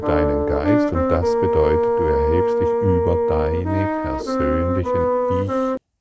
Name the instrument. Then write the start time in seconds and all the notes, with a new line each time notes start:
bassoon
0.00 D3
0.62 D4
0.93 C4
1.20 A#3
3.63 D#4
4.25 C4
4.83 B3
5.47 C4